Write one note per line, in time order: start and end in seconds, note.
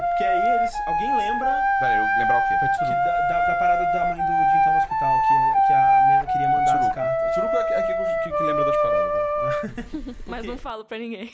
0.00 0.69 F5
0.72 1.41 G#5
1.41 2.77 G5
2.77 4.15 F5
4.17 4.86 G5
4.88 5.53 A5
5.53 6.22 G5
6.25 6.94 F#5
6.95 8.29 E5
8.29 9.67 D5